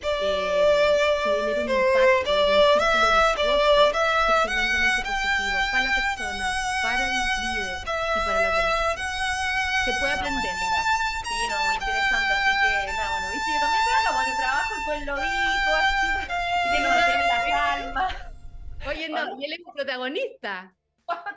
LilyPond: \new Staff \with { instrumentName = "violin" } { \time 4/4 \tempo 4 = 107 d''2. c''4 | d''4 e''4 d''4 e''4 | fis''4 g''2 fis''4~ | fis''2 e''2 |
fis''2~ fis''16 a''4.~ a''16 | ais''8 a''8 g''2 a''4~ | a''2. g''4~ | g''4 f''2. | }